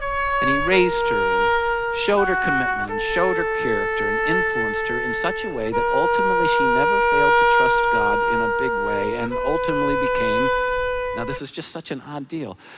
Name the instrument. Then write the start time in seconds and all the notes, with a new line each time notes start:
oboe
0.00 C#5
0.71 A#4
2.16 F#4
2.89 A4
5.71 A#4
9.30 B4